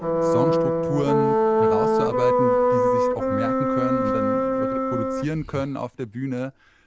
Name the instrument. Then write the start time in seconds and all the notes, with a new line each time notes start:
bassoon
0.00 E3
1.04 A3
2.10 B3
3.17 C4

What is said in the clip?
Songstrukturen herauszuarbeiten, die sie sich auch merken können und dann reproduzieren können auf der Bühne.